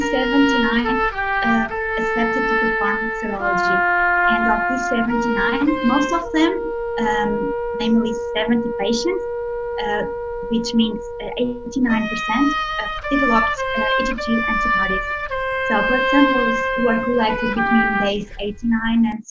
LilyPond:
\new Staff \with { instrumentName = "oboe" } { \time 4/4 \tempo 4 = 106 ais'4. a'8 g'4 a'4~ | a'2 f'2~ | f'4 ais'4 c''4 ais'4~ | ais'1~ |
ais'1~ | ais'4 dis''2 d''4 | c''4 d''2 c''4~ | c''2~ c''8 b'8 g'4 | }